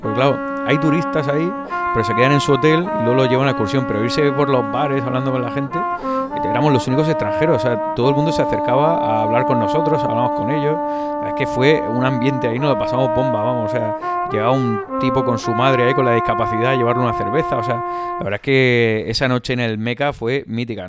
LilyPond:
\new Staff \with { instrumentName = "trombone" } { \time 4/4 \tempo 4 = 105 cis'2. f'4~ | f'4 dis'4 cis'2~ | cis'2 f'8 c'8 d'4 | dis'2 d'2~ |
d'1~ | d'2 dis'2~ | dis'8 f'8 g'4 c'4 f'4~ | f'1 | }